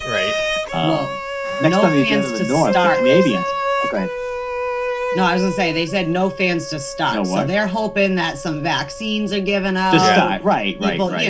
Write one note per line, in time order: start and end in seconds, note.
0.00 0.65 D#5
0.68 2.63 C#5
2.65 3.28 C5
3.28 3.94 C#5
3.95 5.86 B4
5.86 11.08 C#5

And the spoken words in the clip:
Right. Um, Well, next no on the agenda, fans the to North, start, the they Canadians. Oh, go ahead. no i was gonna say they said no fans to start No so they're hoping that some vaccines are given out To start, right, right, people, right.